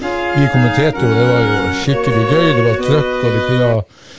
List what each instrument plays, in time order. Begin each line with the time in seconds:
0.00 tuba C#4, clarinet F4, oboe G#4, violin F5
0.48 clarinet D#4
0.91 tuba F#3, clarinet C#4, oboe A#4, violin F#5
1.87 tuba A#3, clarinet F#4, violin C#5, oboe C#5
2.77 tuba B3, oboe B4, violin D#5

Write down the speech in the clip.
vi kommenterte, og det var jo skikkelig gøy. Det var trøkk, og det kunne ha